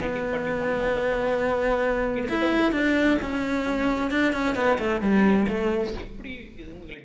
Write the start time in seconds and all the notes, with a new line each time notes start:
0.00 B3
2.28 E4
2.72 D4
3.22 C#4
4.11 D4
4.32 C#4
4.55 B3
4.78 A3
5.01 G3
5.48 A3